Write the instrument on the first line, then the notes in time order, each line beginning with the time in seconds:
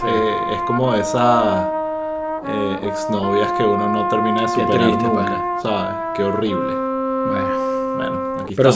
trombone
0.00 F4
0.82 D#4
2.41 C#4
2.84 D#4
3.21 F4
5.64 E4
6.45 C4